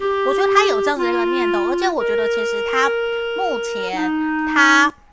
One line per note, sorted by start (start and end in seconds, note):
0.00 0.95 G4
0.96 1.94 F4
1.96 3.93 A#4
3.93 4.90 D#4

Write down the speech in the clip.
我觉得他有这样子一个念头，而且我觉得其实他目前他